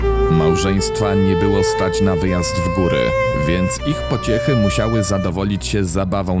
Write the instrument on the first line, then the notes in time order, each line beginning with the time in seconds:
violin
0.00 G4
0.77 A4
2.26 C5
3.80 D5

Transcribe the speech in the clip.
Małżeństwa nie było stać na wyjazd w góry, więc ich pociechy musiały zadowolić się zabawą